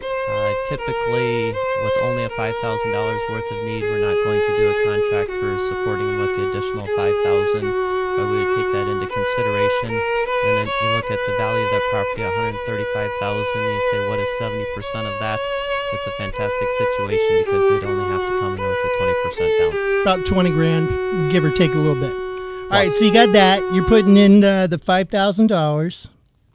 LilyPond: \new Staff \with { instrumentName = "violin" } { \time 4/4 \tempo 4 = 79 c''4 ais'4 c''4 ais'4~ | ais'4 gis'2 fis'4~ | fis'4 gis'4 fis'2 | b'4 ais'8 b'8 cis''8 b'4. |
ais'8 b'2. cis''8~ | cis''4. b'4 a'8 g'8 fis'8~ | fis'8 b'4 a'8 g'8 fis'4.~ | fis'2 gis'4 fis'4 | }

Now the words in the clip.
Uh, typically, with only a $5,000 worth of need, we're not going to do a contract for supporting them with the additional 5,000. but we would take that into consideration. And then you look at the value of that property, 135,000. You say, what is 70% of that? It's a fantastic situation because they'd only have to come in with the 20% down. About 20 grand, give or take a little bit. All right, so you got that. You're putting in uh, the $5,000.